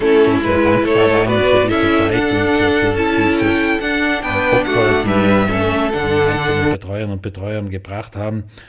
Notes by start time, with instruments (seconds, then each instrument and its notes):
0.00 cello A3, viola C#4, violin E4 A4
0.42 cello G#3, viola E4, violin B4
0.82 cello A3, violin A4 C#5
1.25 cello B3, viola F#4, violin B4 D5
1.68 cello C#4, viola E4, violin A4 E5
2.10 cello D4, viola D4, violin F#5
2.94 cello C#4, viola E4, violin A5
3.38 violin G5
3.80 cello D4, viola D4, violin F#5
4.22 cello B3, violin B4 G5
4.63 cello A3, violin F#4 F#5
5.05 cello G3, violin B4 E5
5.48 cello A3, viola C#4, violin A4
5.92 cello D3, viola D4, violin F#5